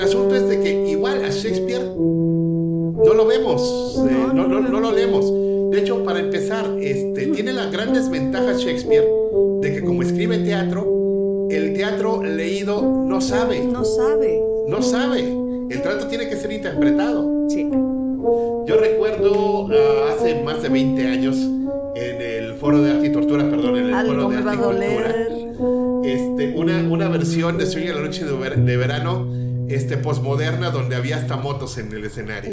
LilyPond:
\new Staff \with { instrumentName = "tuba" } { \time 4/4 \tempo 4 = 61 g4. fis8 e4 a8 b8 | c'4 g2. | c'8 b8 a8 g8 f4 g4~ | g4 c'8 b8 a4 b4 |
cis'4 d'4 c'8 ais8 a8 g8 | a8 ais8 c'4 cis'4 d'4 | b4 ais4 b4 e4 | fis4 b,2. | }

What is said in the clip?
asunto es de que igual a Shakespeare no lo vemos, eh, No, no, no no- lo no lo vemos. leemos. De hecho, para empezar, este, tiene la gran desventaja Shakespeare de que como escribe teatro, el teatro leído no sabe. No sabe. No sabe. El trato tiene que ser interpretado. Sí. Yo recuerdo ah, hace más de 20 años en el foro de arte y tortura, perdón, en el Algo foro de me va arte a y cultura, doler. este, una, una versión de Sueño de la noche de verano, este, posmoderna, donde había hasta motos en el escenario.